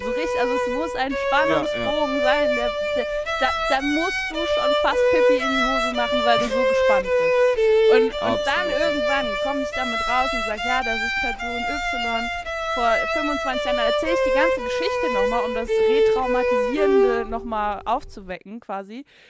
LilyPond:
\new Staff \with { instrumentName = "violin" } { \time 4/4 \tempo 4 = 111 b'2 cis''4 d''4~ | d''2 e''4 fis''4 | d''4 b'4 e''4 d''4 | c''4 b'4 a'4 d''4~ |
d''2 e''4. f''8 | g''4 f''2 e''4~ | e''4 d''4 c''4 b'4~ | b'4 a'4 b'4 g'4 | }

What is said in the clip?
So richtig, also es muss ein Spannungsbogen sein. Der, der, da, da musst du schon fast Pipi in die Hose machen, weil du so gespannt bist. Und, und Absolut, dann ja. irgendwann komme ich damit raus und sage, ja, das ist Person Y vor 25 Jahren. Dann erzähle ich die ganze Geschichte nochmal, um das Retraumatisierende nochmal aufzuwecken quasi.